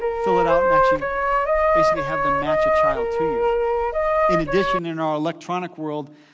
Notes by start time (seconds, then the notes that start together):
0.00 A#4
0.48 C5
1.00 C#5
1.46 D#5
1.95 C#5
2.45 D#5
2.95 A#4
3.93 D#5
4.46 C#5